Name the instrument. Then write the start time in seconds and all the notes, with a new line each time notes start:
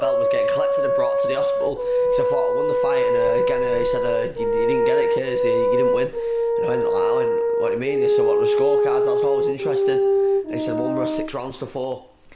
horn
0.00 C#5
1.75 B4
4.36 A#4
5.23 B4
6.13 A#4
7.83 G#4
9.57 G4
10.44 D#4